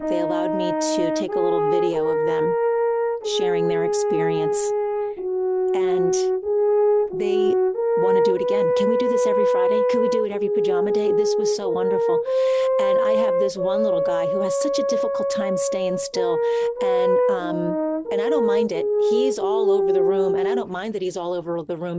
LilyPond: \new Staff \with { instrumentName = "horn" } { \time 4/4 \tempo 4 = 93 dis'2 gis'4 ais'4~ | ais'4 gis'2. | fis'2 gis'4 fis'4 | ais'4 b'2. |
gis'2 ais'4 c''4~ | c''4 cis''2.~ | cis''4 ais'4 b'4 dis'4 | ais'4 gis'4 g'2 | }